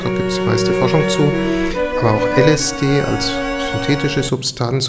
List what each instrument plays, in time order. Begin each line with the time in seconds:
0.00 cello F#3, viola F#4, violin A#4 C#5
1.31 viola E4
1.72 cello B3, viola D4, violin B4
1.94 viola D#4
2.15 viola D4
2.57 cello A#3, viola C#4, violin C#5 F#5